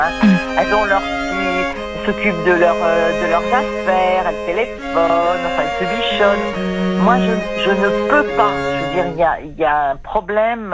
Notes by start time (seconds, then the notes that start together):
0.00 C4 G#4 D#5 G#5
0.47 G5
0.87 C#4 F5
1.31 C#5
1.74 G#3 C5 D#5
4.77 C#4 C#5 F5
5.25 C4
5.64 A#3 A#4
6.09 G#3
6.53 F#3 D#5
7.40 G#3 G#4 C5
8.24 C#5 F5
8.31 C#3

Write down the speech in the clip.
Hein. Mm. Elles ont leur petit, elles s'occupent de leur, euh, de leurs affaires. Elles téléphonent. Enfin, elles se bichonnent. Moi, je, je ne peux pas. Je veux dire, il y a, il y a un problème.